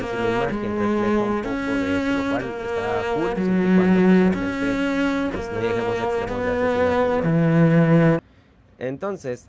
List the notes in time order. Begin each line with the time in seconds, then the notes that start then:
0.00 A#3
0.50 G#3
1.43 C#4
2.40 A#3
3.36 F#3
4.33 C#4
5.34 A#3
6.28 B3
7.23 E3